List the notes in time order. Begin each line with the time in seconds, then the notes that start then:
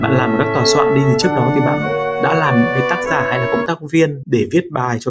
0.00 A2 C#4 A4 E5
0.62 A3
1.20 D3 D4 F#5
1.54 D5
1.81 A#3 F#4 C#5
2.44 B3 D5
2.74 B4
3.05 C#4 E4 C#5
3.38 A#4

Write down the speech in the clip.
bạn làm ở các tòa soạn đi, thì trước đó thì bạn đã làm những cái tác giả hay là cộng tác viên để viết bài cho